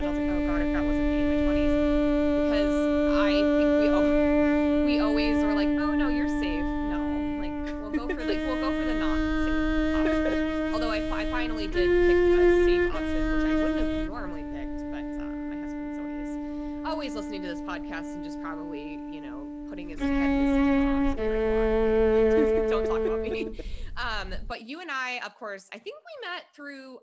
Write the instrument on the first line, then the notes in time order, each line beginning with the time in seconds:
viola
0.00 D4
8.18 D#4
11.73 F4
12.93 D#4
14.08 D4
19.99 C#4
21.16 A3